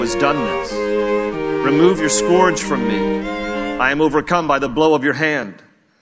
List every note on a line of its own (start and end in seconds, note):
0.00 0.32 F4
0.00 0.67 A#4
0.06 0.69 A#3
0.06 0.67 C#5
0.35 0.67 G4
0.67 1.33 G#3
0.67 2.59 D#4
0.67 1.31 G#4
0.67 1.31 C5
1.31 1.95 D#3
1.31 1.95 G4
1.31 1.95 A#4
1.95 2.59 G#3
1.95 2.60 G#4
1.95 2.59 C5
2.59 3.24 G3
2.59 3.53 D#4
2.59 3.22 A#4
2.59 3.20 A#4
3.20 3.88 G#3
3.20 3.86 C5
3.20 3.84 F5
3.53 3.85 D4